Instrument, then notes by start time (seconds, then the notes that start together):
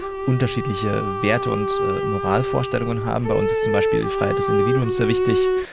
viola
0.00 G4
3.24 A4
4.02 G4
4.83 F#4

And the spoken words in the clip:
unterschiedliche Werte und äh, Moralvorstellungen haben. Bei uns ist zum Beispiel die Freiheit des Individuums sehr wichtig.